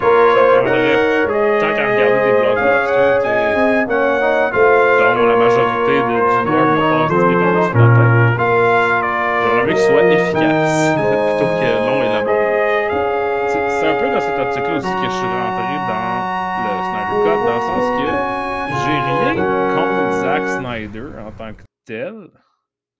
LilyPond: <<
  \new Staff \with { instrumentName = "trumpet" } { \time 4/4 \tempo 4 = 93 cis''4 fis''4 dis''2 | f''8 fis''8 gis''4 fis''4 f''4 | cis''4. c''8 cis''4 c''4 | ais'4 f''4 d''4 dis''4 |
g''4 gis''2 dis''4 | f''2. ais''4~ | ais''1 | gis''2 fis''2 | }
  \new Staff \with { instrumentName = "horn" } { \time 4/4 ais'8 c''8 cis''2 c''4 | cis''4 dis''4 cis''4 c''4 | ais'2. a'4 | f'4 ais'2.~ |
ais'4 c''2. | cis''1~ | cis''1~ | cis''4. b'8 ais'2 | }
  \new Staff \with { instrumentName = "trombone" } { \time 4/4 f'4 ais'4 gis'2~ | gis'2 cis'8 dis'8 f'4~ | f'2 fis'8 dis'8 c'8 cis'16 dis'16 | cis'4 f'2 ais4 |
dis'2. gis'4~ | gis'2. fis'4~ | fis'1~ | fis'4 f'4 cis'2 | }
  \new Staff \with { instrumentName = "tuba" } { \time 4/4 ais4 dis'4 gis2 | cis'4. c'8 ais4 a4 | ais2 dis4 f4 | ais,4 ais2 fis8 f8 |
dis4 gis2. | cis'2. fis4~ | fis2~ fis8 gis8 ais8 b8 | cis'4 cis4 fis2 | }
>>